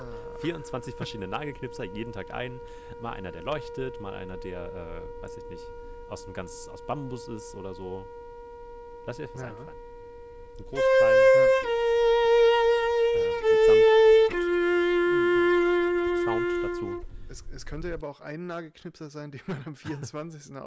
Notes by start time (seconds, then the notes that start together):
0.00 A#4
10.75 C5
11.63 A#4
13.41 A4
14.32 F4